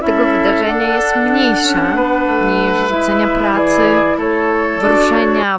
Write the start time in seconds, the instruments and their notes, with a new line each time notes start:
0.00 bassoon C#4, clarinet E4, oboe A4, flute E5
0.65 clarinet D4, bassoon D4, flute F#5
1.62 bassoon C#4
1.94 bassoon B3, oboe B4
2.26 bassoon A3
2.88 bassoon G#3, clarinet E4, flute E5
3.52 bassoon E3, oboe G#4, flute D5
4.17 bassoon A3, oboe A4, flute C#5
4.81 bassoon D4, clarinet F#4, flute D5
5.12 flute C#5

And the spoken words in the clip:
tego wydarzenia jest mniejsza niż rzucenia pracy, wyruszenia